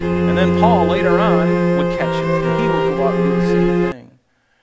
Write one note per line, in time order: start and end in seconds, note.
0.00 0.97 F2
0.00 1.96 F4
0.00 1.97 G#4
0.00 3.92 C5
0.98 1.97 F3
1.96 2.94 E3
1.96 3.44 G4
1.96 2.22 A#4
2.22 2.42 C5
2.42 2.91 A#4
2.94 3.92 F3
2.94 3.92 G#4
3.44 3.92 F4